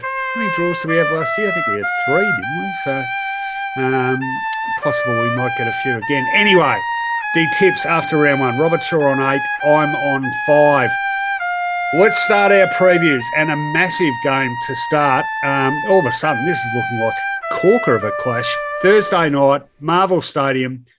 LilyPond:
\new Staff \with { instrumentName = "trumpet" } { \time 4/4 \tempo 4 = 100 c''4. d''8 e''4 f''4 | g''2. a''4 | d''4 g''4 a''4 ais''4 | gis''4 g''2 gis''4 |
g''4 gis''4 g''4 f''4~ | f''2 ais''2~ | ais''4 a''2 g''4~ | g''4 e''4 d''2 | }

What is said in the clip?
how many draws did we have last year? I think we had three, didn't we? So um, possible we might get a few again. Anyway, the tips after round one. Robert Shaw on eight. I'm on five. Let's start our previews and a massive game to start. Um, all of a sudden, this is looking like corker of a clash. Thursday night, Marvel Stadium,